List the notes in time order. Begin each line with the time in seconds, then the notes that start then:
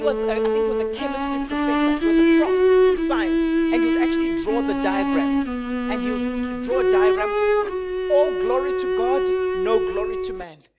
0.00 A3
0.98 C#4
1.50 D4
2.01 E4
2.45 F#4
2.97 E4
4.48 C#4
5.45 B3
6.71 F#4
7.17 G#4
7.68 F#4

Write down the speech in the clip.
was, a, I think he was a chemistry professor. He was a prof in science. And he would actually draw the diagrams. And he would draw a diagram, all glory to God, no glory to man.